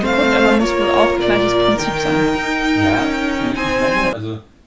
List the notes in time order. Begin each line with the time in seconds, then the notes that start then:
0.00 A3 C4 C5 F5
0.58 A#3 F4 A#4 C#5
1.19 A#2 D5
1.76 D#3 D#4 G5
2.34 D#4
2.95 C#4
3.54 C4 C5 G#5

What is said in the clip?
geguckt, aber muss wohl auch gleiches Prinzip sein. Ja, nee, ich meine nur, also.